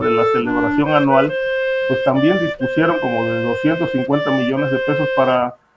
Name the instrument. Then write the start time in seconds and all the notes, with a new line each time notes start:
clarinet
0.00 A4
0.44 D4
0.84 C5
1.08 B4
1.28 C5
2.13 D5
2.59 C5
4.10 D5
4.54 C5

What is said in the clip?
de la celebración anual, pues también dispusieron como de 250 millones de pesos para,